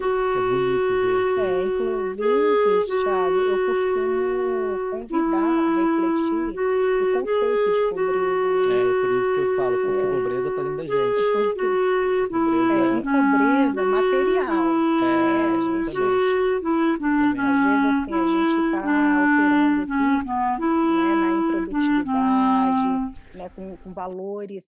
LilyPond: \new Staff \with { instrumentName = "clarinet" } { \time 4/4 \tempo 4 = 83 fis'2. gis'4 | fis'2. e'4~ | e'4 fis'4 gis'4 fis'4~ | fis'2. gis'4 |
fis'4 e'4 cis'4 fis'4 | e'2 fis'4 e'8 d'8 | cis'4 e'4 d'4. cis'8 | b8 e'4. d'8 c'4. | }